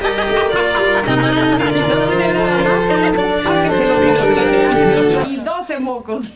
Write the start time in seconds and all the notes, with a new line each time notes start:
0.00 G3 G4 A#4 D#5
0.29 A3
0.49 A#3 F4 D5
0.77 G3
1.05 C3 D#4 D#5
1.34 A4
1.56 D3 F4 A#4 F5
1.70 D5
1.83 D#3
2.09 F3 C5
2.36 A4
2.53 A#4
2.63 A4
2.88 D#4
3.16 F#3 D4 D5
3.44 E3 G4
3.68 F#3 A4 C5
3.97 D3
4.19 G3 A#4
4.45 G4
4.73 D3 A4
5.01 F#4
5.14 C4